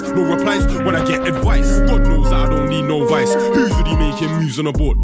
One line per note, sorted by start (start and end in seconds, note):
0.00 0.72 C#4
0.72 1.45 C4
1.45 2.19 C#4
2.22 2.96 C4
2.98 3.69 A#3
3.69 4.42 G#3